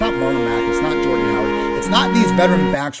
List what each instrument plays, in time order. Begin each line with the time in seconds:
0.00 cello A#3, viola C#4, violin F4 A#4
0.91 cello G#3
1.84 cello F#3, violin A#4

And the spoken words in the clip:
not Marlon Mack. It's not Jordan Howard. It's not these veteran backs